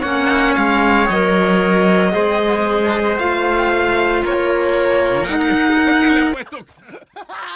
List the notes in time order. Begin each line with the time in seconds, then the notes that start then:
0.00 A#3 C#4 C#5 F#5
0.55 G#3 F5
1.08 F#3 A#4 D#5
2.11 G#3 G#4 C5
3.18 A3 F4 F5
4.24 A#3 A#4 C#5
5.27 D#4 F#5